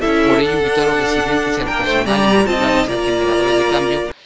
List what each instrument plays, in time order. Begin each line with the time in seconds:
0.00 cello C#4, viola E4, violin A4 E5
0.39 cello D4, viola D4, violin F#5
1.65 cello A#3, violin A#4 G5
1.84 cello A3, violin C5
2.05 cello G3, viola G4, violin D5 A#5
2.46 cello C4, viola F4, violin D#5 A5
2.58 viola D#4
2.87 cello A#3, viola F4, violin D5 A#5